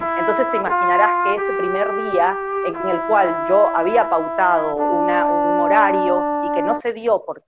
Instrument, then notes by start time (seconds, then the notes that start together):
trombone
0.00 E4
0.69 F4
1.36 G4
2.74 E4
4.76 D4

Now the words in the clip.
Entonces te imaginarás que ese primer día en el cual yo había pautado un horario y que no se dio